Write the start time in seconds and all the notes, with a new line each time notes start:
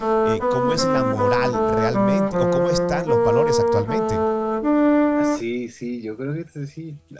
0.00 A3
0.39 B3
0.77 C4
1.16 B3
1.51 A3
1.92 G3
2.31 F3
3.06 A#3
3.87 A3
4.61 D4